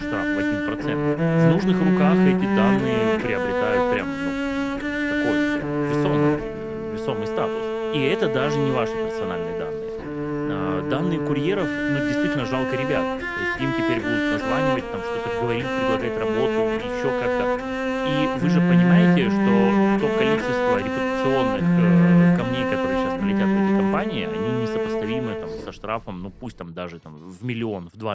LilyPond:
\new Staff \with { instrumentName = "cello" } { \time 4/4 \tempo 4 = 75 d'4 d8 e8 fis4 g8 a8 | b4 cis'4 d'4 d4 | a1~ | a8 d2 d'4 c'8~ |
c'8 f'8 e'8 d'8 c'8 ais4 c'8 | a4 b4 c'4 f4 | g4 a8 b8 c'4 f4 | c'4 g4 a2 | }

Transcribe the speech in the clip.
штраф в 1%. В нужных руках эти данные приобретают прям, ну, такой прям весомый, весомый статус. И это даже не ваши персональные данные. А, данные курьеров, ну, действительно жалко ребят. То есть им теперь будут названивать, там что-то говорить, предлагать работу, еще как-то. И вы же понимаете, что то количество репутационных э, камней, которые сейчас полетят в эти компании, они несопоставимы там со штрафом, ну пусть там даже там в миллион, в два